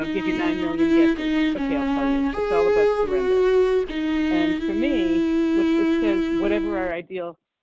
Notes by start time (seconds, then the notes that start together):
0.00 D#4
0.78 E4
1.17 D#4
1.56 C#4
2.33 G#4
3.07 F#4
3.88 D#4
4.60 E4